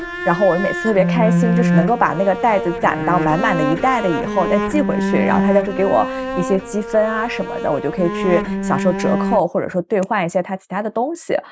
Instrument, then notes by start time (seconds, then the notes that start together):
cello
0.00 F4
0.95 F3
1.88 A#3
2.83 D#3
3.29 C4
3.79 A#3
4.24 G#3
4.72 G3
5.66 C4
6.59 A#3
7.98 G#3
8.46 G3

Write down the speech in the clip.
然后我每次特别开心，就是能够把那个袋子攒到满满的一袋的以后再寄回去，然后他就会给我一些积分啊什么的，我就可以去享受折扣，或者说兑换一些他其他的东西。